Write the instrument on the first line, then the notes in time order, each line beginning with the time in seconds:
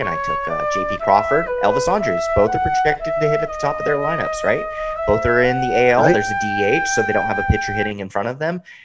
flute
0.00 C#5
0.49 D5
0.99 E5
1.46 B4
1.98 E5
2.46 F#5
2.99 E5
3.47 D#5
4.96 E5
5.43 F#5
5.96 G5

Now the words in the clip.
and I took uh, J.P. Crawford, Elvis Andrus. Both are projected to hit at the top of their lineups, right? Both are in the AL. Right. There's a DH, so they don't have a pitcher hitting in front of them.